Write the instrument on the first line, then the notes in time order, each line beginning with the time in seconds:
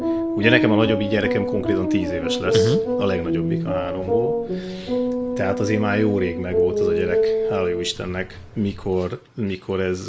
tuba
0.00 E4
0.42 D#4
0.84 C#4
1.22 B3
1.63 E4
1.82 D#4
2.02 C#4
2.22 B3
2.45 A3
2.85 B3
3.24 E3
3.66 C#4
4.07 A#3
4.47 F#3
4.87 B3
6.51 A3
6.69 G#3
7.10 A3